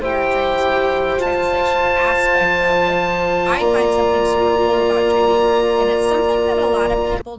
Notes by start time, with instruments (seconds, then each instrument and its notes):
0.00 bassoon E4, cello G4, horn C5, oboe G5
1.18 bassoon F4, cello F4, oboe A5
2.40 bassoon F3
3.58 bassoon A#3, horn D5, oboe A#5